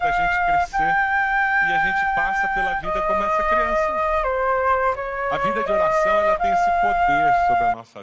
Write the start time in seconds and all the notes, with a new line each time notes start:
0.00 F5
0.72 G5
2.83 D#5
4.23 C5
4.95 C#5
5.66 D#5
6.38 F5